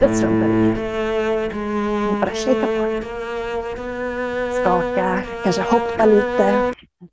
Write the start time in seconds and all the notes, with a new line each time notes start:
0.02 A2
0.75 A3
1.52 G#3
2.28 A3
3.02 A#3
3.77 B3
5.24 A#3
6.00 B3